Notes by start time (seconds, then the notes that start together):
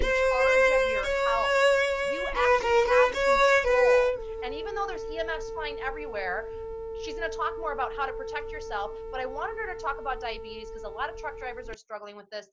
0.01 C5
1.03 C#5
2.35 B4
2.61 A#4
2.86 B4
3.14 C#5
3.64 B4
4.16 A4